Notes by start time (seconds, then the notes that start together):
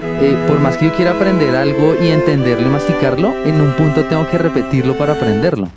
0.00 E3 B3 G#4 E5
0.78 G#3 E4 B4
1.55 A3 A4 C5
1.99 F4
2.36 B3 E4 G4 D5
2.77 D4
3.14 C4 E5
4.74 A3 A4 F#5